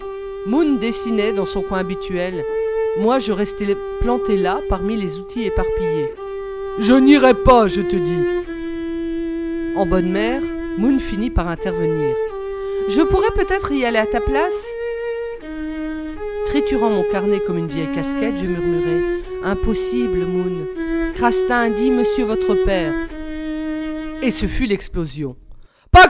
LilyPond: \new Staff \with { instrumentName = "viola" } { \time 4/4 \tempo 4 = 78 g'2. a'4 | g'2. a'4 | g'2 f'4 e'4~ | e'2. a'4 |
g'2 gis'4 ais'4 | dis'4 gis'2 cis'4 | f'4 fis'2 e'8 fis'8 | gis'4 fis'8 e'8 dis'2 | }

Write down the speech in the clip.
Moon dessinait dans son coin habituel. Moi, je restais planté là parmi les outils éparpillés. Je n'irai pas, je te dis. En bonne mère, Moon finit par intervenir. Je pourrais peut-être y aller à ta place? Triturant mon carnet comme une vieille casquette, je murmurai. Impossible, Moon. Crastin dit Monsieur votre père. Et ce fut l'explosion. Pas